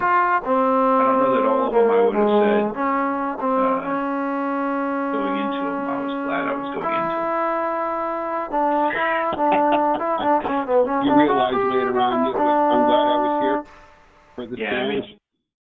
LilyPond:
\new Staff \with { instrumentName = "trombone" } { \time 4/4 \tempo 4 = 141 f'4 c'2. | ais4 gis4. cis'4. | c'4 cis'2.~ | cis'1 |
e'1 | d'4 e'4 d'4. e'8 | d'8 cis'8 b8 cis'8 d'8 fis'8 g'4 | fis'8 e'8 d'2. | }